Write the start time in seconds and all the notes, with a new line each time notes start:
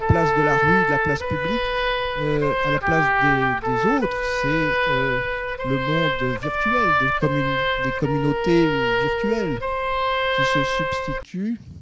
0.00 A4
1.20 B4
2.40 C5
2.81 G4
3.62 A4
4.00 B4
5.58 C5
6.42 D5
7.21 C5
8.03 A#4
9.60 C5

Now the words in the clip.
place de la rue, de la place publique, à la place des, autres, c'est le monde virtuel, des communautés virtuelles qui se substituent